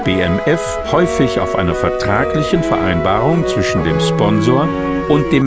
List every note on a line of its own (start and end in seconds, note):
0.00 0.85 G#3
0.00 0.86 G#4
0.00 0.83 B4
0.00 1.68 E5
0.85 1.68 A#3
0.85 2.50 F#4
0.85 1.68 C#5
1.68 2.10 B3
1.68 4.59 B4
1.68 2.52 D#5
2.10 2.51 A#3
2.50 3.35 G#3
2.50 2.91 E4
2.50 3.35 E5
2.93 3.77 F#4
3.35 3.76 F#3
3.35 3.79 D#5
3.77 4.64 E3
3.77 4.19 G#4
3.77 5.42 C#5
4.22 4.61 E4
4.59 5.42 F#3
4.59 5.02 C#4
4.59 5.42 A#4
5.03 5.24 F#4
5.24 5.42 E4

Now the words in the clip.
BMF häufig auf einer vertraglichen Vereinbarung zwischen dem Sponsor und dem